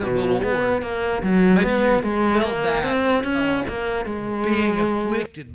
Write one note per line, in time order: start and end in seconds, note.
0.02 0.42 B2
0.43 0.82 B3
0.82 1.22 A#3
1.22 1.62 F#3
1.62 2.03 B3
2.03 2.42 G#3
2.42 2.83 A#3
2.83 3.23 C4
3.23 3.64 C#4
3.67 4.05 A#3
4.05 5.26 G#3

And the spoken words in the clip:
of the Lord. Maybe you've felt that uh, being afflicted